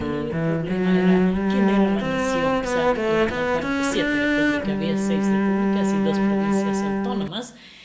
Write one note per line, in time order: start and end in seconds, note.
0.00 0.30 D3
0.32 0.65 E3
0.69 1.33 F#3
1.33 1.99 G3
2.00 2.64 C4
2.64 2.96 B3
2.96 3.28 A3
3.29 3.62 B3
3.62 3.95 C#4
3.95 4.61 D4
4.63 7.26 G3